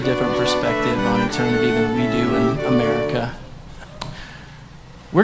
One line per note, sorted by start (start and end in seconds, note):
0.00 0.65 B3
0.00 1.92 D4
0.00 0.63 F#4
0.00 0.63 D5
0.63 0.95 A3
0.63 1.28 B4
0.63 0.95 E5
0.95 1.27 G3
0.95 1.13 F#5
1.14 1.30 G5
1.30 1.93 A3
1.30 2.27 A4
1.30 1.94 F#5
1.92 2.57 A2
1.92 2.57 C#4
1.92 2.56 E5
2.27 2.58 G4
2.56 3.22 D3
2.56 3.24 A3
2.56 3.22 F#4
2.56 3.20 D5